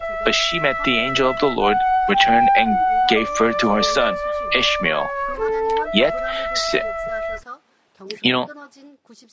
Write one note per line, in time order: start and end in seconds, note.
0.00 1.57 E5
1.58 2.10 F#5
2.12 2.64 G5
2.64 3.14 F#5
3.14 4.84 D5
4.84 5.36 C#5
5.38 5.84 A4
5.84 7.40 E5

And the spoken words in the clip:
but she met the angel of the Lord, returned, and gave birth to her son, Ishmael. Yet, you know,